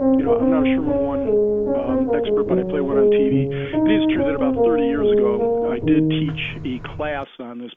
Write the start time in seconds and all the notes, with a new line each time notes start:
0.00 C4
0.25 A#3
0.39 C4
0.86 C#4
1.25 G#3
1.66 C#4
1.87 C4
2.07 A#3
2.25 G#3
2.49 F#3
2.90 G#3
3.31 C#3
3.72 D#4
4.17 C#4
4.38 C4
4.56 A#3
4.97 G#3
5.38 A#3
5.82 D#3